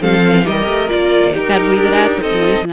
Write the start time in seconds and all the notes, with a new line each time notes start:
0.00 F3 C4 A4 F5
0.44 G3 G4 A#4 D#5
0.67 A3
0.88 A#3 F4 D5
1.32 D#4 G4 A#4
1.76 D4
2.21 C4 A4 D#5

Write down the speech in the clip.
no sé, eh, carbohidrato, como dicen,